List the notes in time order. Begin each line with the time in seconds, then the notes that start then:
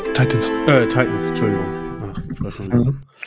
0.00 A3 C4 E4 A4
1.02 E3 B3 G4